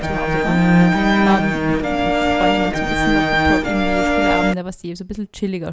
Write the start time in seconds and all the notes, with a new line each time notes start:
0.00 D#3 D#4 A#4 G5
0.46 F3
0.94 G3
1.38 D#3
1.80 A#3 D4 F5
2.71 D#3 D#4 G5
3.62 A#3 D4 F5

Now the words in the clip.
zu Hause war. Mhm. Ähm, Freundinnen zum Essen da gehabt habe, irgendwie Spieleabende, was die so ein bisschen chilliger